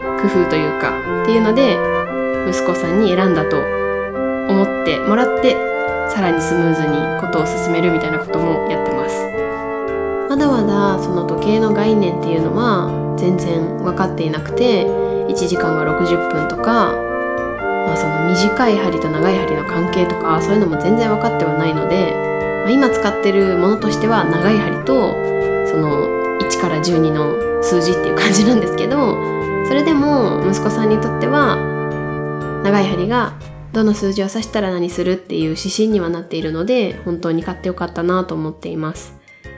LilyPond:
<<
  \new Staff \with { instrumentName = "trumpet" } { \time 4/4 \tempo 4 = 58 c''4. d''8 e''4 d''4 | e''4 f''4 g''4 f''4 | e''2 d''2~ | d''2. f''4 |
d''4 f''4 c''2 | f''4 e''2 d''4 | e''4 c''4 d''2 | c''4 d''2. | }
  \new Staff \with { instrumentName = "horn" } { \time 4/4 g'4 a'8 b'8 c''4 b'4 | c''2 ais'4 a'4 | ais'4 a'8 g'8 f'2~ | f'2 g'4 f'4~ |
f'4 ais'8 a'8 e'4 f'8 g'8 | a'4 ais'4 a'8 g'8 f'4 | g'4 f'4. d'8 g'8 fis'8 | g'4 fis'2. | }
  \new Staff \with { instrumentName = "trombone" } { \time 4/4 e'4 f'4 g'2~ | g'4 c'8 d'8 e'2 | d'4 cis'4 a2~ | a2 ais4 c'4 |
ais8 c'8 d'4 c'8 ais8 a4 | d'2 cis'4 a4 | ais4 c'4 ais2 | a8 g8 a2. | }
  \new Staff \with { instrumentName = "tuba" } { \time 4/4 c'4 f4 c'4 g4 | c'4 a4 e4 f4 | g4 a4 d2~ | d2 g4 a4 |
ais4 g4 a8 g8 f8 e8 | d4 g4 a4 d4 | g4 a4 ais4 dis4~ | dis4 d2. | }
>>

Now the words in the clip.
工夫というかっていうので息子さんに選んだと思ってもらってさらにスムーズにことを進めるみたいなこともやってます。まだまだその時計の概念っていうのは全然分かっていなくて 1時間が60分とか、まあ、その短い針と長い針の関係とかそういうのも全然分かってはないので、まあ、今使ってるものとしては長い針と その1から12の数字っていう感じなんですけど それでも息子さんにとっては長い針がどの数字を指したら何するっていう指針にはなっているので本当に買ってよかったなと思っています。